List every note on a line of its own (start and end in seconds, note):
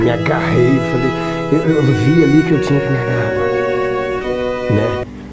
0.00 1.68 E3
0.00 1.67 G#4
0.00 2.53 B4
0.00 1.67 E5
1.67 2.12 D#3
1.67 5.03 F#4
1.67 2.52 F#5
2.13 2.53 E3
2.53 3.36 F#3
2.53 3.35 A#4
2.53 4.20 C#5
3.35 4.21 A#3
3.35 4.20 C#5
4.20 5.03 B3
4.20 5.03 B4
4.20 5.03 D#5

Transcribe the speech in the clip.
me agarrei, eu falei, eu, eu vi ali que eu tinha que me agarrar. Né?